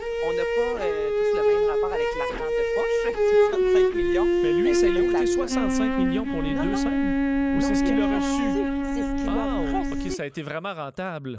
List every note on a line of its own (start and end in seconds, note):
0.00 0.78 A#4
0.79 1.93 G#4
1.93 2.13 A#4
2.13 2.32 B4
2.38 3.14 A#4
3.14 3.52 G#4
3.52 3.91 F#4
3.92 5.48 F4
5.48 6.24 C4
6.24 10.14 C#4